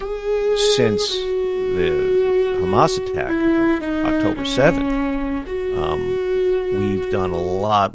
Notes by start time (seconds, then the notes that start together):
0.00 G#4
1.09 F#4
3.27 E4
3.80 D#4
4.35 C#4
5.46 F#4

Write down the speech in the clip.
since the Hamas attack of October seventh, um, we've done a lot.